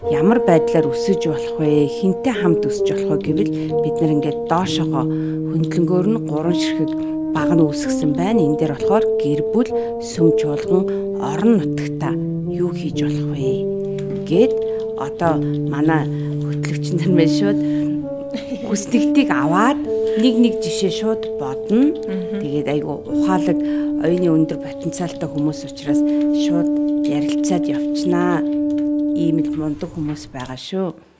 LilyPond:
\new Staff \with { instrumentName = "tuba" } { \time 4/4 \tempo 4 = 65 ais2~ ais8 gis8 g8 dis8 | ais4 dis2 dis'4 | d'8 c'8 ais8 a4 ais8 a8 g8~ | g8 d8 e8 f8 d8 g4 a8~ |
a8 d2 d'4 cis'8~ | cis'8 d'4 a2~ a8~ | a4 d'4 cis'2 | d'1 | }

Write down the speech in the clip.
ямар байдлаар өсөж болох вэ? Хинтээ хамт өсөж болох вэ гэвэл бид нар ингээд доошогоо хөндлөнгөөр нь гурван ширхэг баг нь үүсгэсэн байна. Энэ дээр болохоор гэр бүл, сүм чуулган, орон нутагта юу хийж болох вэ гэд одоо манай хөтлөгч нар мэн шууд хүснэгтийг аваад нэг нэг жишээ шууд бодно. Тэгээд айгу ухаалаг оюуны өндөр потенциалтай хүмүүс учраас шууд ярилцаад явчнаа. Ийм л мундаг хүмүүс байгаа шүү.